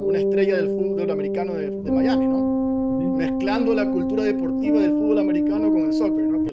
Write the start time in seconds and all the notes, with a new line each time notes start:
0.00 G3
1.87 C4
4.63 D4
5.53 D#4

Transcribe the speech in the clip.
una estrella del fútbol americano de, de Miami, ¿no? Mezclando la cultura deportiva del fútbol americano con el soccer, ¿no? Que